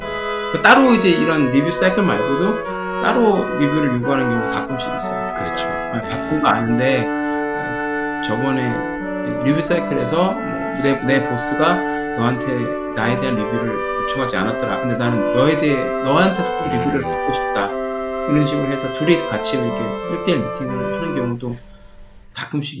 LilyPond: <<
  \new Staff \with { instrumentName = "flute" } { \time 4/4 \tempo 4 = 90 e''2 dis''4 cis''4~ | cis''4 dis''4 b'4 e''4~ | e''2 fis''2~ | fis''4. d''4 e''4.~ |
e''8 fis''2 d''4.~ | d''4. e''4 d''4 e''8~ | e''8 fis''4 g''4 e''4.~ | e''2 d''2 | }
  \new Staff \with { instrumentName = "oboe" } { \time 4/4 b'4 cis''4. b'4. | ais'4 b'4 fis'4 b'8 a'8 | gis'4 a'2.~ | a'2~ a'8 b'4 a'8~ |
a'2.~ a'8 b'8 | c''8 d''4 c''4 b'4 c''8~ | c''4. d''4 c''4.~ | c''2. b'4 | }
  \new Staff \with { instrumentName = "clarinet" } { \time 4/4 gis'4 fis'2 gis'4 | fis'2 dis'8 cis'8 b4~ | b4 cis'4 d'2~ | d'2.~ d'8 cis'8~ |
cis'8 d'2 fis'4 g'8~ | g'2~ g'8 f'4 g'8~ | g'8 a'4 g'2~ g'8~ | g'4 a'2 g'8 f'8 | }
  \new Staff \with { instrumentName = "bassoon" } { \time 4/4 gis4 ais4 b4 e4 | fis4 b,4 b8 a8 gis8 fis8 | e4 a4 d2~ | d4 e8 fis4 g4 a8~ |
a8 d2 d'4 g8 | a8 b4 c'4 d'4 c'8~ | c'8 b8 a8 b4 c'4.~ | c'8 b8 a8 g8 f4 g4 | }
>>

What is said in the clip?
어, 그 따로 이제 이런 리뷰 사이클 말고도 따로 리뷰를 요구하는 경우도 가끔씩 있어요. 그렇죠. 아, 예. 바쁜 거 아는데 예, 저번에 리뷰 사이클에서 뭐내내 보스가 너한테 나에 대한 리뷰를 요청하지 않았더라. 근데 나는 너에 대해 너한테서 꼭 리뷰를 음. 받고 싶다. 이런 식으로 해서 둘이 같이 이렇게 1대1 미팅을 하는 경우도 가끔씩